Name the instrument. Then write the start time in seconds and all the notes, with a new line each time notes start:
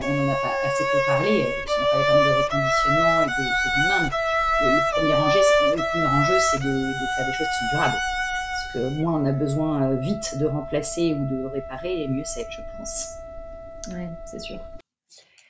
violin
0.01 C#5
1.67 D5
2.50 E5
3.27 F#5
4.11 E5
4.92 D5
5.77 E5
6.60 F#5
9.04 E5